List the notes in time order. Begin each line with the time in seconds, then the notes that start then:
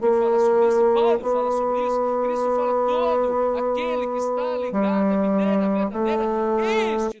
0.00 A#3
1.21 B3
4.72 G3
5.93 A3